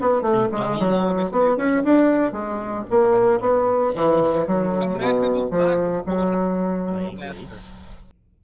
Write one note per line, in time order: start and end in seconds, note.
0.00 0.22 B3
0.22 0.48 A3
0.51 0.78 G#3
0.79 1.31 F#3
1.31 1.57 B3
1.57 1.83 C#4
1.83 2.32 D4
2.32 2.84 G#3
2.90 3.40 A#3
3.40 3.92 B3
3.95 4.46 E3
4.46 4.99 F#3
5.00 5.50 B2
5.50 6.03 F3
6.06 7.11 F#3